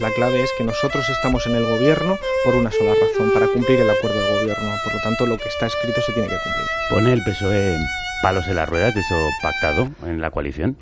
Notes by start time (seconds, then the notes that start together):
0.00 C5
0.68 D5
0.89 E5
1.35 D5
2.21 C5
2.71 A4
3.13 G4
3.61 C5
4.02 D5
4.47 E5
5.39 D5
6.28 E5
7.15 F#5
8.73 G5
8.95 A5
9.39 G5